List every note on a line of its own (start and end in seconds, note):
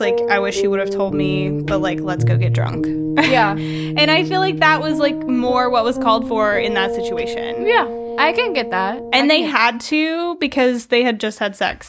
0.01 0.54 A#3
0.54 1.08 G3
1.09 1.63 D3
1.63 2.17 D#3
2.17 2.71 A#2
2.71 4.87 D#3
4.87 5.41 D#4
5.45 5.93 C#4
5.93 6.47 C4
6.52 9.19 A#3